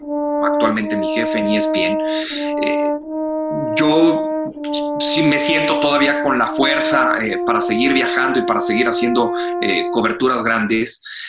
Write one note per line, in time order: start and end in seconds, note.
0.00 0.75 D4
0.75 2.27 D#4
2.30 3.00 D4
3.00 4.52 D#4
4.54 6.43 D4
6.43 7.19 D#4
7.21 10.25 F4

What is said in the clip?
actualmente mi jefe en ESPN yo sí me siento todavía con la fuerza eh, para seguir viajando y para seguir haciendo eh, coberturas grandes.